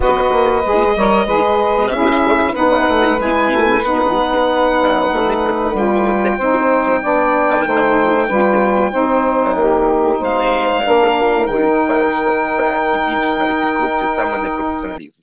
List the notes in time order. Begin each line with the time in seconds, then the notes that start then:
0.00 B3 F#4 B4 D#5
0.31 A#3
0.65 G#3 G#4
0.96 G3 A#4 C#5
1.25 G#3 G#4 B4
1.90 C#4 E4 G#4 E5
2.51 B3 D#4 B4 F#5
2.88 A3
3.19 G#3 E4 G#5
3.52 A3
3.83 B3 D#4 F#5
5.12 A3
5.74 G3 F4 G5
6.37 C4 D#4 C5
7.01 B3 D4 D5
7.65 A3 D#4 C5
8.27 G3 F4 B4
8.90 C4 D#4 C5
9.55 A#3 G4
10.19 G#3 C5 F5
10.83 A#3 D4 A#4
11.46 D#3 D#4 G5
13.39 D#4